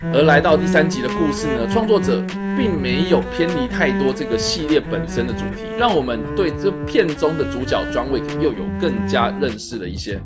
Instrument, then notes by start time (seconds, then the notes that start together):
cello
0.01 E3
0.46 F#3
0.92 G#3
1.37 A3
1.60 G3
1.84 F#3
2.32 G3
2.78 F#3
3.22 B3
3.69 G3
4.12 A3
4.60 D3
4.85 E3
5.07 F#3
5.29 G3
5.54 A3
6.03 D3
7.15 C#4
7.63 D4
8.06 D3
8.56 G3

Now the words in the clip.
而来到第三集的故事呢，创作者。并没有偏离太多这个系列本身的主题，让我们对这片中的主角 John Wick 又有更加认识了一些。